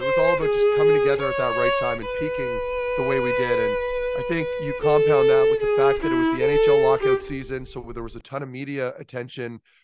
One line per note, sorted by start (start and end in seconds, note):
0.00 0.40 C5
0.40 1.18 G#4
1.18 1.98 C#5
2.01 4.80 B4
4.80 5.60 A4
5.60 6.00 G#4
6.01 6.39 E4
6.39 6.99 A4
7.00 7.20 G4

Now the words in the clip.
It was all about just coming together at that right time and peaking the way we did. And I think you compound that with the fact that it was the NHL lockout season. So there was a ton of media attention